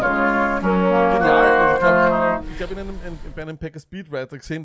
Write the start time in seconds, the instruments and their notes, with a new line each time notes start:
0.00 bassoon C#3, clarinet G#3, oboe F4, flute C#5
0.60 clarinet F#3, bassoon F#3, oboe C#4, flute A#4
0.89 clarinet A#3
1.19 bassoon D#3, oboe F#4, flute C5
1.80 bassoon F3, clarinet A3, oboe F4
2.09 oboe D#4